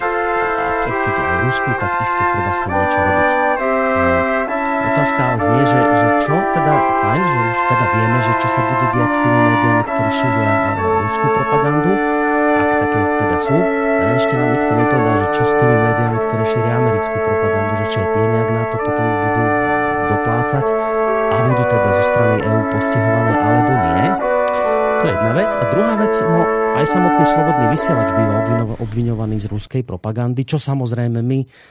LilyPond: <<
  \new Staff \with { instrumentName = "flute" } { \time 4/4 \tempo 4 = 67 f''4 g''4 a''4 g''4 | e''4 a''4 f''4 g''4 | a''2 ais''4 a''4~ | a''4 fis''2 e''4 |
fis''2 e''2~ | e''4 fis''2 e''4 | d''4 e''4 fis''4 d''4 | e''8 d''8 cis''4 fis''4 e''4 | }
  \new Staff \with { instrumentName = "trumpet" } { \time 4/4 c''2. d''4 | c''4 e''4 d''4. c''8~ | c''2 d''4 e''4 | cis''4 d''2 e''4~ |
e''8 d''16 cis''16 d''4 cis''2~ | cis''4 d''2 cis''4 | b'4 a'2 b'4~ | b'4 a'2. | }
  \new Staff \with { instrumentName = "trombone" } { \time 4/4 a'4 g'4 f'4 d'4 | g'4 e'4 a'4 g'4 | f'2. e'4 | a'1~ |
a'1~ | a'2.~ a'8 g'8 | fis'4 e'4 d'8 e'8 fis'4 | e'2 d'4 e'4 | }
  \new Staff \with { instrumentName = "bassoon" } { \time 4/4 f'8 e'4. f'4 b4 | c'4 cis'4 d'4 e'4 | f'4 e'4 d'4 cis'4 | a4 d'2 cis'4 |
d'4 d4 a2~ | a4 d'2 a4 | b4 cis'4 d'8 cis'8 b8 a8 | gis4 a4 d'4 cis'4 | }
>>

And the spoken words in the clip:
A, a keď aj Rusku, tak iste treba s tým niečo robiť. Uh, Otázka ale znie, že, že čo teda, fajn, že už teda vieme, že čo sa bude diať s tými médiami, ktorí šíria uh, ruskú propagandu ak také teda sú. Ešte nám nikto nepovedal, že čo s tými médiami, ktoré šíria americkú propagandu, že či aj tie nejak na to potom budú doplácať a budú teda zo strany EÚ postihované alebo nie. To je jedna vec. A druhá vec, no aj samotný slobodný vysielač býva obviňovaný z ruskej propagandy, čo samozrejme my,